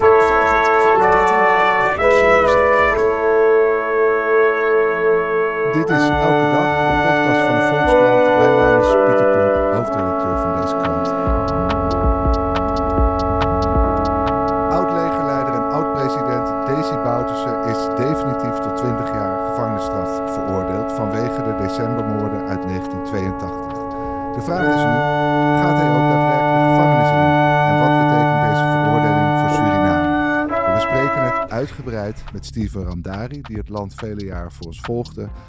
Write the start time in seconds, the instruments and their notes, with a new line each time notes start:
0.00 tuba A3, trombone E4, horn A4, trumpet C#5
0.94 tuba F#3, trombone F#4
1.01 trumpet D5
1.97 tuba G#3, trombone E4, horn B4, trumpet E5
2.46 trumpet D5
2.91 tuba A3, horn A4, trumpet C#5
5.87 tuba D3, trombone D4, trumpet F#5
6.89 tuba D4
7.36 tuba C#4
7.85 tuba B3, horn B4
8.35 tuba A3
8.85 tuba G3, trumpet E5
9.80 tuba A3, trombone C#4, horn A4
24.57 tuba D3, trombone D4, trumpet F#5
29.53 tuba D4
30.47 tuba C#4, trombone E4, trumpet E5